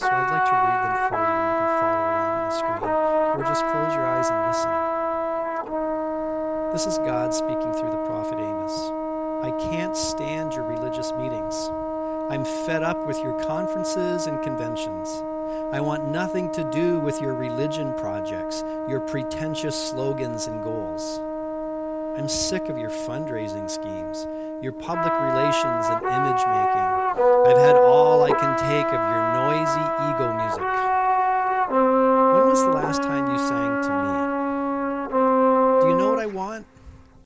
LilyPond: \new Staff \with { instrumentName = "trombone" } { \time 4/4 \tempo 4 = 53 fis'4 e'4. dis'8 e'4~ | e'4 dis'2.~ | dis'1~ | dis'1~ |
dis'1~ | dis'2 e'4 fis'4 | b4 e'2 fis'4 | c'4 cis'2 c'4 | }